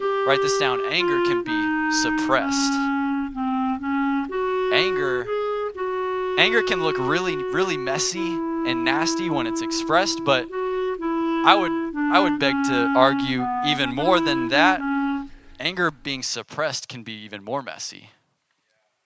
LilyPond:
\new Staff \with { instrumentName = "clarinet" } { \time 4/4 \tempo 4 = 126 g'2 f'4 dis'4~ | dis'4 cis'2 c'4 | cis'4 fis'2 gis'4 | fis'1~ |
fis'4 e'2.~ | e'2 fis'4 e'4~ | e'4 d'4 cis'2 | b4 cis'16 d'16 e'4 d'8 cis'4 | }